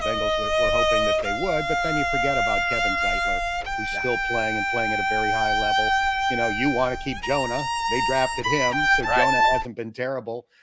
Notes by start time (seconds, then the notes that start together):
0.00 D#5
1.23 F5
3.65 G5
7.22 A#5
8.43 B5
8.72 G5
9.03 A5